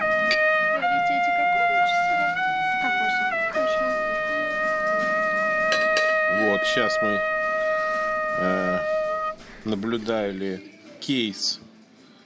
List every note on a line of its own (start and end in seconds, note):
0.00 0.78 D#5
0.81 2.35 F5
2.35 3.31 F#5
3.31 3.51 E5
3.53 9.37 D#5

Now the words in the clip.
В приоритете какой лучше всего? Кокосовый. Хорошо. Вот, сейчас мы э, наблюдали кейс